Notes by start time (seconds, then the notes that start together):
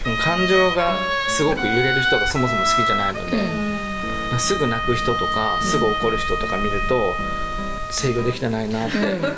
0.04 D#5
0.78 C#5
1.56 F#5
2.34 E5
3.13 D#5